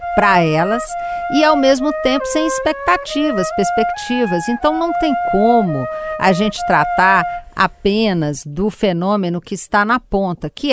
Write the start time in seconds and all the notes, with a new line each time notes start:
0.00 F5
0.42 D#5
0.88 F5
1.77 D#5
2.19 C5
2.62 C#5
3.07 D#5
3.50 F5
3.93 G#5
4.59 F#5
4.80 F5
5.66 D#5
6.56 F5